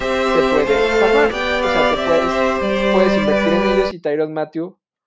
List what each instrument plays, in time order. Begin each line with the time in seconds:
0.00 cello C4, viola G4, violin C5 E5
0.64 cello A3, viola A4, violin F5
1.29 cello B3, viola G4, violin D5 G5
1.62 violin F5
1.94 cello C4, violin E5
2.28 violin C5
2.60 cello G3, violin D5
3.26 violin B4